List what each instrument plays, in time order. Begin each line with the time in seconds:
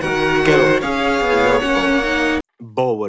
0.00 cello D#3, viola F#4, violin A#4 F#5
0.45 violin C5
0.80 cello C#4, viola G#4, violin C#5 F5
1.21 cello B3
1.59 cello A#3, viola C#4, violin F#5
2.03 viola D#4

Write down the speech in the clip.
vez. ¿Qué es lo que? Loco, bobo